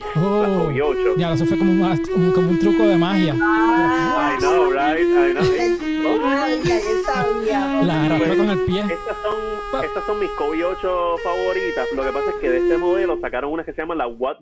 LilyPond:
\new Staff \with { instrumentName = "viola" } { \time 4/4 \tempo 4 = 145 gis'2 fis'4 e'4~ | e'4 fis'4 e'4. dis'8 | e'2 d'8 fis'4 dis'8 | f'4 fis'8 f'8 dis'4 cis'8 dis'8 |
f'8 fis'8 gis'4 cis'4 dis'4 | f'8 fis'8 gis'2.~ | gis'2. ais'4~ | ais'4 gis'4 f'2 | }